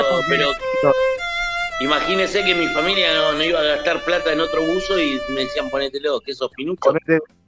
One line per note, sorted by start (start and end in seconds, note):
0.00 0.59 E5
0.60 1.18 C5
1.18 1.70 F5
1.70 2.29 E5
2.36 2.92 F5
2.92 3.34 D5
3.34 3.49 D#5
3.51 5.86 D5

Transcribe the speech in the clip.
pero, imagínese que mi familia no, iba a gastar plata en otro buzo y me decían ponételo, que eso Finucho.